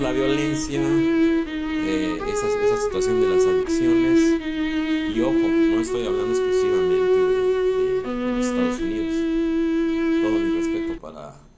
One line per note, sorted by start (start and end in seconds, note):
0.00 0.70 D#4
0.75 1.45 E4
1.45 2.19 D#4
2.19 2.90 G#4
2.90 3.64 F#4
3.67 4.40 E4
4.40 5.13 D#4
5.14 5.86 E4
5.86 8.04 F#4
8.04 8.77 B3
8.78 10.98 E4